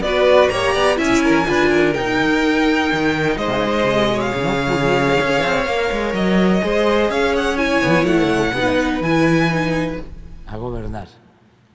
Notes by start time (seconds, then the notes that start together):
0.00 B3 F#4 B4 D5
0.48 A#3 G4 C#5 A#5
0.72 B3 D5
0.96 C#4 E4 E5 G#5
1.23 A#4
1.45 D4 F4 B4
1.69 A#4
1.93 D#4 G5
2.92 D#3
3.36 G#3 C5 D#5
3.85 G#4
4.13 C#5
4.20 F5
4.34 C#3
5.20 C#4
5.43 C4
5.66 A#3 A#4
5.91 G#3
6.13 F#3 D#5
6.61 G#3 G#4 C5
7.09 C#4 C#5 F5
7.35 F#5
7.57 E4 G#5
7.81 B3
8.04 A3 F#5
8.53 B3 D#4 B4
9.00 E3 E4 G#5
9.51 D#4